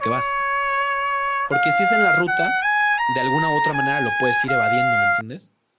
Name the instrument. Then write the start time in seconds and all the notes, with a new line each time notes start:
trumpet
0.00 C#5
1.51 F5
2.26 F#5
2.62 G#5
2.98 A#5
3.72 G#5
4.47 F5